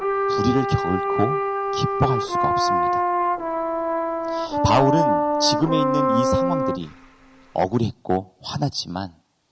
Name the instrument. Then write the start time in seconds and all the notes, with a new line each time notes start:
trombone
0.00 G4
2.27 F4
3.38 E4
4.49 D4
5.66 C4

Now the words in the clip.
불의를 결코 기뻐할 수가 없습니다. 바울은 지금에 있는 이 상황들이 억울했고 화났지만